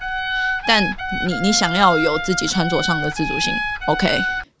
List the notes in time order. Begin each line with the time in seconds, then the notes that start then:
0.00 F#5
0.62 G#5
0.98 F#5
1.29 F5
2.51 F#5
3.15 G#5
3.80 F#5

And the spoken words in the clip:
但你你想要有自己穿着上的自主性，OK。